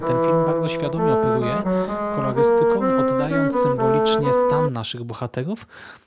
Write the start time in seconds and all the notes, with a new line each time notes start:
0.00 E3
0.97 A3
1.40 G#3
1.64 F#3
1.86 G#3
2.35 A#3
2.79 C4
3.29 C#4
3.51 B3
3.77 A3
4.21 B3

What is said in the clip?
Ten film bardzo świadomie operuje kolorystyką, oddając symbolicznie stan naszych bohaterów,